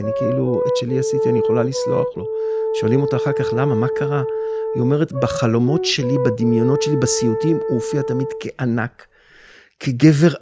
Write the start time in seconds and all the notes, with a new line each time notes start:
0.00 C#5
0.43 B4
0.87 A4
1.71 B4
2.14 A4
5.12 C#5
5.53 F#4
5.99 B4
6.38 A4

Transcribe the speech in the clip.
אני כאילו, את שלי עשיתי, אני יכולה לסלוח לו. שואלים אותה אחר כך, למה? מה קרה? היא אומרת, בחלומות שלי, בדמיונות שלי, בסיוטים, הוא הופיע תמיד כענק, כגבר